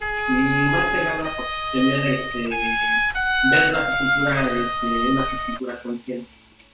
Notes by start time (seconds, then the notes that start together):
0.01 G#4
1.24 D#5
2.51 G#5
3.14 F#5
3.73 F5
4.36 D#5